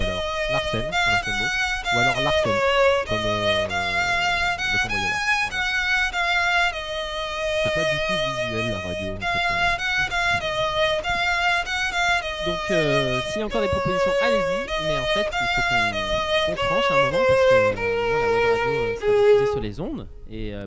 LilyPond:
\new Staff \with { instrumentName = "violin" } { \time 4/4 \tempo 4 = 98 dis''4. f''8 fis''4 f''8 dis''8 | cis''4 dis''4 f''4. fis''8 | gis''4 fis''4 f''4 dis''4~ | dis''2. f''4 |
fis''8 f''8 dis''4 f''4 fis''8 f''8 | dis''2 cis''2 | dis''4 f''4 dis''4 cis''4 | c''4 ais'2 gis'4 | }